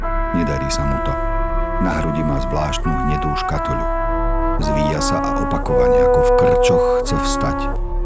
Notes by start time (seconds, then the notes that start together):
0.02 E4
2.83 F#4
3.54 E4
4.61 D#4
4.95 C#4
5.65 B3
7.05 C#4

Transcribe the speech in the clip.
Nedarí sa mu to. Na hrudi má zvláštnu hnedú škatuľu. Zvíja sa a opakovane ako v krčoch chce vstať.